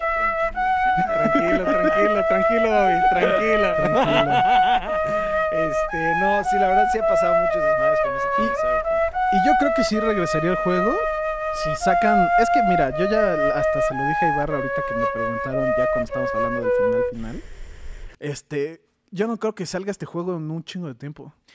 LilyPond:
\new Staff \with { instrumentName = "flute" } { \time 4/4 \tempo 4 = 112 e''4 fis''4 e''4 dis''4 | e''4 fis''4 dis''4. e''8 | fis''4 dis''2 gis''4 | fis''4 e''4 dis''4 cis''4 |
dis''8 e''8 fis''4 e''8 dis''4.~ | dis''2 f''2 | dis''2 gis''4 cis''4~ | cis''4 dis''4 cis''4 b'4 | }